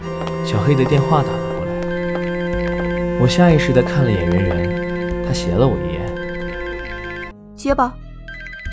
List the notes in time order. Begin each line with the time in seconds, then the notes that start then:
0.00 E3 G4 C5 A#5
1.62 F3 F4 A5
6.50 F4